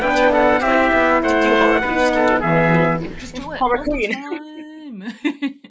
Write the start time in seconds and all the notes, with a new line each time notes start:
0.00 B3 D4 B4 G5
0.31 A4 F#5
0.60 C4 E4 G4 E5
0.93 B3
1.22 A3 C5 F#5
1.80 B3 D#4 B4
2.14 A4
2.40 E3 B3 G#4 E5